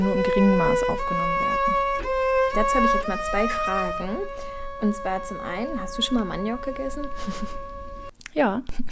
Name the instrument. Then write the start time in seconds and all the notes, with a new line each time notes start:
viola
0.00 B4
0.98 C#5
2.03 C5
2.51 C#5
3.03 D#5
4.04 C#5